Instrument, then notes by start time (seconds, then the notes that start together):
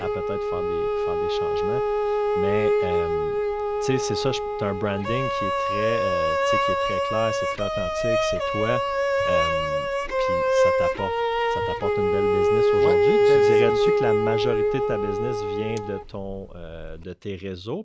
violin
0.00 G#4
5.04 C#5
7.58 D#5
8.39 C#5
10.09 C5
10.97 A#4
11.79 G#4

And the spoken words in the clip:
à peut-être faire des, faire des changements. Mais, euh, tu sais, c'est ça, tu as un branding qui est très, euh, tu sais, qui est très clair, c'est très authentique, c'est toi. Euh, puis ça t'apporte ça t'apporte une belle business aujourd'hui. tu dirais-tu que la majorité de ta business vient de ton euh, de tes réseaux?